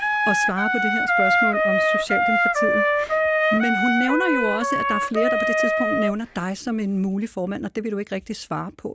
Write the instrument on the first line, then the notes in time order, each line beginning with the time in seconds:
trumpet
0.00 G#5
0.56 F#5
1.07 F5
1.53 D#5
2.09 F5
2.54 D5
3.09 D#5
3.59 F#5
4.08 B4
4.60 C#5
5.14 D#5